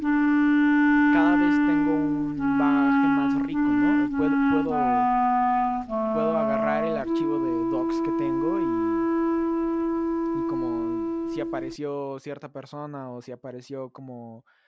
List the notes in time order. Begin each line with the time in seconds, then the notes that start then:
0.00 D4
2.35 C#4
3.50 D4
4.09 C#4
4.66 B3
5.87 A3
7.02 E4